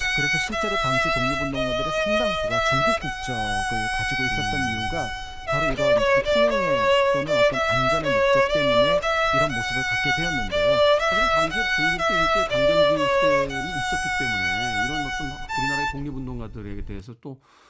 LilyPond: \new Staff \with { instrumentName = "violin" } { \time 4/4 \tempo 4 = 120 fis''4 e''2 dis''4~ | dis''4 e''4 fis''2~ | fis''2. e''8 d''8 | cis''8 d''8 cis''4. d''8 e''4 |
cis''4 d''4 e''4 fis''4~ | fis''4 d''4 e''4 fis''4 | e''4 d''4 cis''4 fis''4~ | fis''2. a''4 | }